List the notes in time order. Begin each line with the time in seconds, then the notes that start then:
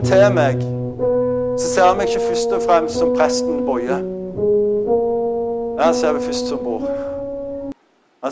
0.00 B2
0.99 B3
1.96 A#3
2.93 B3
3.87 F#3
4.36 G#3
4.86 A#3
5.82 B3
6.79 C#4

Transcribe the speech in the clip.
til meg, så ser han meg ikke først og fremst som presten Boje. Men han ser meg først som Bård. Han